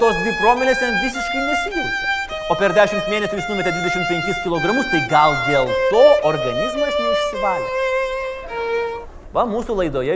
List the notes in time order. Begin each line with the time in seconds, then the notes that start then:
0.00 G#5
0.56 G5
1.13 F5
1.71 G5
2.28 D#5
3.37 F5
4.54 G5
5.09 F5
5.67 C5
5.93 D5
6.21 D#5
6.76 D5
7.33 C5
8.48 A#4